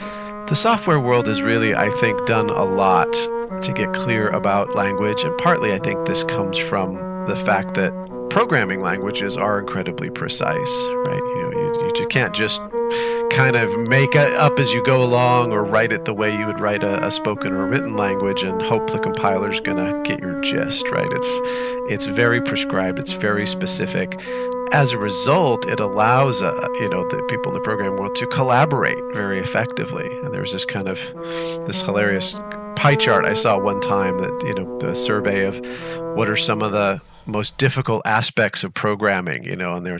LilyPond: \new Staff \with { instrumentName = "bassoon" } { \time 4/4 \tempo 4 = 52 gis4 cis'8 b8 ais4 fis4 | b4 e4 fis4 b,4~ | b,4 b4 ais8 gis8 ais4 | b4 e4 e'8 dis'8 cis'8 b8 |
a4 d'8 cis'8 b4 cis'4 | fis4 b2.~ | b2. e8 fis8 | gis8 a8 b4 b,4 e4 | }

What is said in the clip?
The software world has really, I think, done a lot to get clear about language, and partly I think this comes from the fact that programming languages are incredibly precise, right? You know, you, you can't just kind of make it up as you go along or write it the way you would write a, a spoken or written language and hope the compiler's going to get your gist right? It's it's very prescribed it's very specific. As a result it allows uh, you know the people in the program world to collaborate very effectively. And there's this kind of this hilarious pie chart i saw one time that you know a survey of what are some of the most difficult aspects of programming, you know, and they were